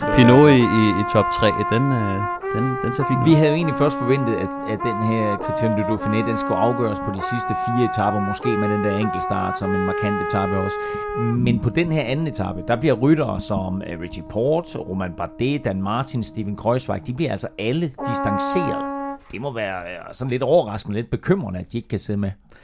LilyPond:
\new Staff \with { instrumentName = "trombone" } { \time 4/4 \tempo 4 = 100 d'4 f'2. | g'4 f'8 dis'8 cis'2 | f'4 dis'4 cis'2 | fis'2 gis'4 fis'4 |
gis'2. dis'4~ | dis'1~ | dis'1~ | dis'2 cis'2 | }